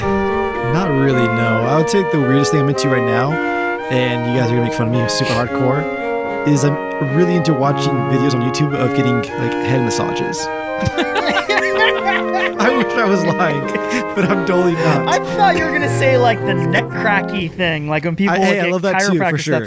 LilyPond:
<<
  \new Staff \with { instrumentName = "trumpet" } { \time 4/4 \tempo 4 = 110 d''4. dis''8 f''4 d''4~ | d''4 dis''4 f''4 g''4~ | g''4 gis''4 f''2 | dis''2 cis''2 |
f''4 gis''2 g''4~ | g''8 f''8 dis''4 f''8 dis''8 d''4 | dis''4 c''4 ais'4 c''4 | ais'8 gis'8 g'2 f'4 | }
  \new Staff \with { instrumentName = "saxophone" } { \time 4/4 ais'2 c''4 ais'4 | d''4 c''4 ais'2~ | ais'4 c''4 gis'4 ais'4~ | ais'4 gis'2. |
cis''4 ais'2~ ais'8 c''8 | d''4 c''2 ais'4~ | ais'4 gis'4 g'8 f'8 g'4 | f'2 e'4 c'4 | }
  \new Staff \with { instrumentName = "horn" } { \time 4/4 g'4 f'2~ f'8 ais'8 | gis'4 g'4 f'4 dis'4~ | dis'2 cis'2~ | cis'4 c'4 f'2 |
gis'4 f'2 dis'4 | d'4 g'4 f'2 | dis'2 e'8 f'8 c'4~ | c'4 cis'4 c'8 ais8 gis4 | }
  \new Staff \with { instrumentName = "double bass" } { \time 4/4 g8 a8 ais4 a4 ais4 | b4 c'4 d'4 dis'4 | dis4 gis4 cis'8 c'8 ais8 gis8 | fis4 gis4 cis2 |
cis'4 d'2 dis'4 | b4 c'8 ais8 a4 ais8 gis8 | g4 gis4 cis'4 e4 | f4 ais,4 c4 f4 | }
>>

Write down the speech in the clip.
Not really, no. I would say the weirdest thing I'm into right now, and you guys are gonna make fun of me super hardcore, is I'm really into watching videos on YouTube of getting like head massages. I wish I was lying, but I'm totally not. I thought you were gonna say like the neck cracky thing, like when people I- hey, get I love that too, for chiropractor sure.